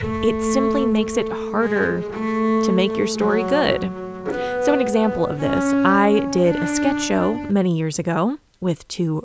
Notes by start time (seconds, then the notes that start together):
0.01 A3
1.60 G#3
2.14 A3
3.20 F#3
4.31 B3
5.37 C#4
6.44 D4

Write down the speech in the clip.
it simply makes it harder to make your story good. So, an example of this I did a sketch show many years ago with two